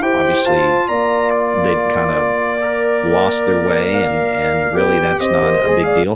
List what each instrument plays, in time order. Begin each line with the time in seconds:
0.00 tuba E4, trombone G4, horn C5, trumpet G5
0.44 trombone F4, tuba F4, trumpet A5
0.87 tuba A#3, horn D5, trumpet A#5
1.30 trumpet D5
2.61 trombone A#4
3.92 trumpet F5
4.73 tuba B3, trombone G4, trumpet G5
5.19 tuba C4, horn C5, trumpet D#5
5.41 tuba A#3
5.63 tuba G#3, trombone G#4
5.83 horn D5, trumpet F5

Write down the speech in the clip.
obviously they've kind of lost their way and and really that's not a big deal